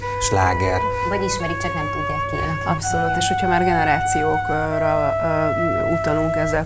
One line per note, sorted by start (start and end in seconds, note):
0.01 1.39 B4
1.39 2.80 C#5
2.81 4.69 F#5
4.69 6.56 E5